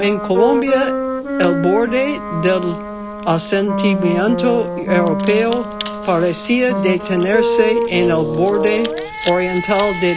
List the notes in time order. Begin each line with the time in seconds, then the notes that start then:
0.00 G#3
0.33 A#3
0.65 C4
1.23 C#4
1.85 G#3
3.65 G3
4.25 F3
4.85 G3
5.48 G#3
6.67 G3
6.96 G#3
7.31 A#3
7.90 A#2
8.48 D#3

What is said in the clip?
en Colombia, el borde del asentimiento europeo parecía detenerse en el borde oriental de